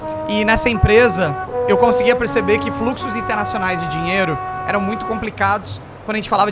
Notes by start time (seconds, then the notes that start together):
0.00 D#4
0.73 F#4
1.50 B3
2.23 C#4
3.00 F#4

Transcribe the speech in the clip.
e nessa empresa eu conseguia perceber que fluxos internacionais de dinheiro eram muito complicados quando a gente falava